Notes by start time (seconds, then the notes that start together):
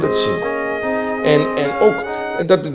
0.00 G#3 C4 G#4 D#5
0.41 A#3 C#4
0.81 C4 D#4
1.22 C4
1.62 C#4 F5
2.03 D#4 F#5